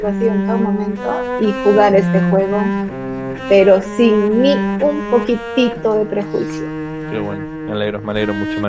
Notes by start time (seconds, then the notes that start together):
0.02 G3
0.96 B3
1.43 C4
1.91 F3
2.40 G3
2.89 C3
3.38 C4
3.58 A#3
3.83 G#3
4.31 G3
4.82 G#3
5.28 A#3
5.76 D#3
8.16 D#4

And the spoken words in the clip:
vacío en todo momento y jugar este juego pero sin ni un poquitito de prejuicio. Qué bueno, me alegro, me alegro mucho, me